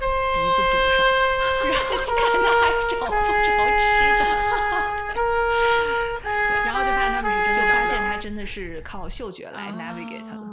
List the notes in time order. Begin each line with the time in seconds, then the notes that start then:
0.00 C5
2.08 A#4
3.09 G#4
5.15 A#4
6.24 G#4
6.73 G4
7.23 G#4